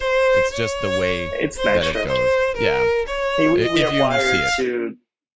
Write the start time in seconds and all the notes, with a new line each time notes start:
0.00 C5
0.51 C#5
1.56 C5
1.80 C#5
1.94 D#5
2.08 C5
2.54 A#4
3.07 C#5
3.61 D#5
4.10 F5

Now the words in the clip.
It's just the way it's that it goes. Yeah, we, we if are wired to.